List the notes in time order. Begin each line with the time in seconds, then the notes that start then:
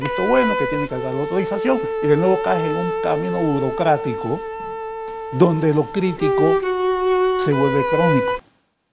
0.00 B4
0.88 A4
6.19 G4
6.63 F#4
7.51 B4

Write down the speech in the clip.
visto bueno, que tiene que dar la autorización, y de nuevo cae en un camino burocrático donde lo crítico se vuelve crónico